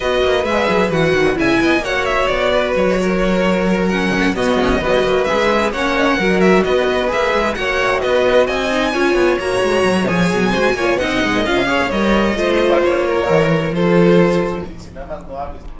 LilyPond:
<<
  \new Staff \with { instrumentName = "violin" } { \time 4/4 \tempo 4 = 131 dis''4 e''4 fis''4 gis''4 | fis''8 e''8 d''4 cis''2~ | cis''8 fis''4 dis''2 e''8~ | e''8 fis''4. e''8 dis''4 e''8~ |
e''8 fis''4 dis''4 gis''4.~ | gis''8 ais''4. gis''2 | fis''4 f''4 dis''2 | cis''2 c''2 | }
  \new Staff \with { instrumentName = "violin" } { \time 4/4 b'2. e''8 dis''8 | cis''4. b'4 ais'4.~ | ais'4. fis'4 b'4.~ | b'8 cis''4 ais'4 b'4.~ |
b'8 cis''4 b'4 dis''4 cis''8~ | cis''2. c''8 cis''8 | dis''4. cis''4. c''4~ | c''8 ais'4. a'2 | }
  \new Staff \with { instrumentName = "viola" } { \time 4/4 fis'4 gis'4 fis'4 e'4 | fis'1~ | fis'8 cis'4 b4 fis'4 gis'8~ | gis'8 cis'4 fis'2 gis'8~ |
gis'8 fis'2~ fis'8 dis'8 f'8~ | f'8 fis'4. gis'4 fis'8 f'8 | dis'4 f'8 gis'8 ais'4 f'4~ | f'4 ais'4 f'2 | }
  \new Staff \with { instrumentName = "cello" } { \time 4/4 b8 ais8 gis8 fis8 e8 dis8 cis8 b8 | ais4 b4 fis2~ | fis4. b8 cis'8 b8 ais8 gis8~ | gis8 ais4 fis4 b4 ais8 |
gis8 ais4 b4 c'4 cis'8 | b8 ais8 gis8 fis8 f8 fis8 gis8 ais8 | c'8 gis8 cis'4 g4 a4 | ais4 e4 f2 | }
>>